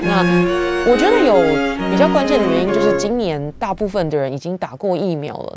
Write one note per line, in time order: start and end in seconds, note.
0.00 0.46 F3
0.00 0.88 F4
0.00 0.89 C#5
0.00 0.45 G#5
0.47 0.87 A#3
0.47 1.33 F#5
0.87 1.30 C4
0.87 1.32 D#4
0.87 1.76 G#4
1.32 2.19 C#4
1.32 1.76 C#4
1.32 1.77 F5
1.76 2.20 F#3
1.76 2.20 A#4
1.76 2.67 D#5
2.20 2.64 G#3
2.20 2.64 C4
2.20 2.43 G#4
2.45 2.66 F#4
2.64 3.08 C#3
2.64 3.08 G#3
2.64 3.09 F4
2.64 3.10 C#5